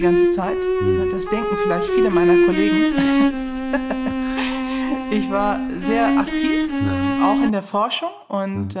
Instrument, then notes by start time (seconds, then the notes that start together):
viola
0.00 F4
0.43 F#4
1.26 G#4
1.88 F#4
2.11 F4
2.51 D#4
2.92 C#4
3.30 C4
5.81 C#4
6.27 D#4
6.68 C#4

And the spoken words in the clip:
ganze Zeit. Mhm. Das denken vielleicht viele meiner Kollegen. ich war sehr aktiv, ja. auch in der Forschung und mhm.